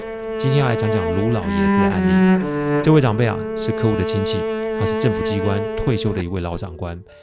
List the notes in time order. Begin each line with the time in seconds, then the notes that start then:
0.00 A3
1.44 G3
1.93 F#3
2.41 D3
2.85 A3